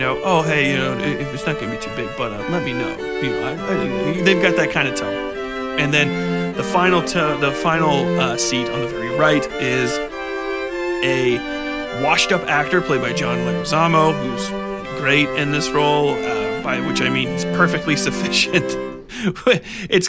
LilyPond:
<<
  \new Staff \with { instrumentName = "violin" } { \time 4/4 \tempo 4 = 101 d''2 e''2 | g''4 fis''4 e''8 d''8 c''4 | d''4 e''4 f''4 dis''4 | d''4 c''4 d''4 c''4 |
f''4 g''4 a''4 g''4 | f''4 e''4 d''2~ | d''4 e''2 f''4 | e''4 d''2 c''4 | }
  \new Staff \with { instrumentName = "violin" } { \time 4/4 a'4 d''2 cis''4 | b'4 a'4 b'4 a'4 | g'2 a'4 g'4 | f'8 g'8 a'4 ais'4 c''4 |
d''4 c''2 d''4~ | d''4 c''2 b'4~ | b'4 c''4 g'4 a'4 | e'4 a'4 g'8 f'8 e'4 | }
  \new Staff \with { instrumentName = "viola" } { \time 4/4 fis'8 g'8 a'2. | d'8 e'8 fis'4 g'8 fis'8 e'4 | d'4 c'2 ais8 c'8 | d'8 dis'8 f'2~ f'8 g'8 |
a'4 g'4 f'4 d'4 | g'2 a'4 g'4~ | g'2 c'2~ | c'2 b4 g4 | }
  \new Staff \with { instrumentName = "cello" } { \time 4/4 d8 e8 fis8 g8 a2 | b8 cis'8 d'4 g4 a4 | b4 c'4 f4 g8 a8 | ais4 f4 ais4 a4 |
d'4 e'4 f'4 b4~ | b4 c'4 f4 g4~ | g4 c4 c'8 b8 a4 | g4 f4 g4 c4 | }
>>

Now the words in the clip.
know, oh hey, you know, if it's not going to be too big, but uh, let me know. You know, I, I, they've got that kind of tone. And then the final to, the final uh, seat on the very right is a washed up actor played by John Leguizamo, who's great in this role, uh, by which I mean he's perfectly sufficient. it's